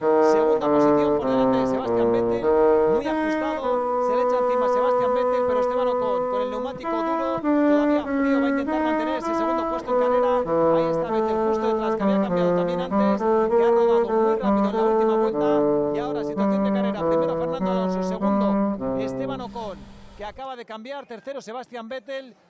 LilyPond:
\new Staff \with { instrumentName = "bassoon" } { \time 4/4 \tempo 4 = 99 dis4 d4 c4 ais,4 | dis4 dis'4 b2~ | b2.~ b16 e'8.~ | e'16 d'4 cis'4 dis'4 e'8.~ |
e'16 b4 e4 a4. g16~ | g16 f4 g8 a8 ais4 a8 g16~ | g16 a4 d4.~ d16 g4 | e4 fis4 g4 c4 | }